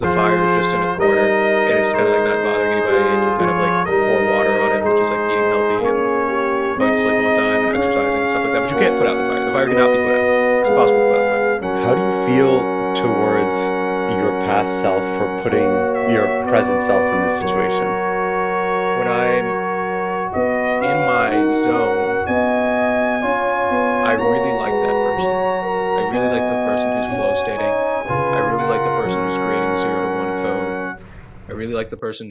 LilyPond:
<<
  \new Staff \with { instrumentName = "trumpet" } { \time 4/4 \tempo 4 = 62 c''4 dis''4 c''4. cis''8 | dis''4 c''4 cis''4 dis''4 | f''4 fis''4 dis''4 f''4 | fis''1~ |
fis''8 e''8 d''4 cis''2~ | cis''4 dis''8 f''8 fis''4 gis''4~ | gis''4 ais''2 gis''4~ | gis''4. fis''2~ fis''8 | }
  \new Staff \with { instrumentName = "horn" } { \time 4/4 gis'4 ais'4. gis'4. | ais'4 gis'4. g'8 gis'4~ | gis'4 fis'2 gis'4 | ais'1 |
cis''4 b'4 ais'2~ | ais'4 b'4 ais'4 dis''4 | cis''4. b'8 cis''8 ais'8 dis''4 | cis''4 b'8 ais'2~ ais'8 | }
  \new Staff \with { instrumentName = "trombone" } { \time 4/4 f'4 dis'2 f'4 | dis'2 cis'4 dis'4 | cis'2 b2 | cis'1 |
fis'1~ | fis'1 | f'4 fis'2.~ | fis'8 dis'8 f'4 cis'2 | }
  \new Staff \with { instrumentName = "tuba" } { \time 4/4 f4 g4 gis4 g8 f8 | g4 gis4 ais4 c'4 | cis'4 ais4 b4 gis4 | fis1 |
ais4 b4 fis2~ | fis4 b8 cis'8 dis'8 cis'8 b4 | cis'8 b8 ais8 gis8 fis4 b4 | cis'4 cis4 fis2 | }
>>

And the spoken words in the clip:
the fire is just in a corner and it's kind of like not bothering anybody and you kind of like pour water on it, which is like eating healthy and going to sleep on time and exercising and stuff like that. But you can't put out the fire. The fire cannot be put out. It's impossible to put out the fire. How do you feel towards your past self for putting your present self in this situation? When I'm in my zone, I really like that person. I really like the person who's flow stating. I really like the person who's creating zero to one code. I really like the person